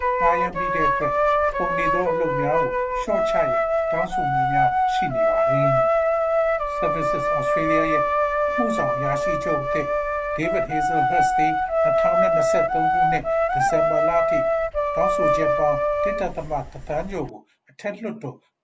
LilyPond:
\new Staff \with { instrumentName = "flute" } { \time 4/4 \tempo 4 = 118 b'4 cis''4 d''4 cis''4 | b'2 e''2 | fis''2 e''2~ | e''4 d''2.~ |
d''1~ | d''8 e''8 fis''2 e''4~ | e''4 fis''4 e''8 fis''16 g''16 e''4~ | e''4 d''2. | }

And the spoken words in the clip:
ငှားရမ်းပြီးတဲ့အတွက်ပုံနေသောအလုပ်များကို လျှော့ချရန် တောင်းဆိုမှုများ ရှိနေပါသည် Services Australia ရဲ့ အမှုဆောင်ရာရှိချုပ်အသစ် David Hazelhurst သည် 2023ခုနှစ် ဒီဇင်ဘာလအထိ တောင်းဆိုချက်ပေါင်း1.3 သန်းကျော်ကို အထက်လွှတ်တော်